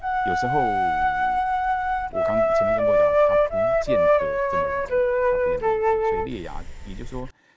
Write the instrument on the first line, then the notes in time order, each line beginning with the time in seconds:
flute
0.00 F#5
2.12 E5
2.78 D5
3.49 E5
3.86 D5
4.18 C#5
4.89 B4
5.61 A4